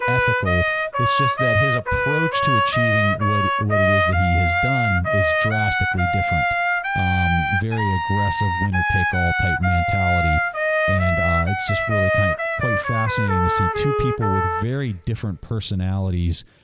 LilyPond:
\new Staff \with { instrumentName = "trumpet" } { \time 4/4 \tempo 4 = 131 b'4 dis''4 cis''4 dis''4 | b'4 cis''4 dis''4 cis''4 | dis''4 f''2 dis''4 | fis''4 f''2 g''4~ |
g''8. gis''16 ais''2 gis''4 | fis''4 f''2 dis''4 | e''4 fis''8 e''8 dis''4 e''8 d''8 | cis''8 b'8 a'4 gis'4 a'4 | }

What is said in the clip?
ethical. It's just that his approach to achieving what what it is that he has done is drastically different um, very aggressive winner take all type mentality. And uh, it's just really kind of quite fascinating to see two people with very different personalities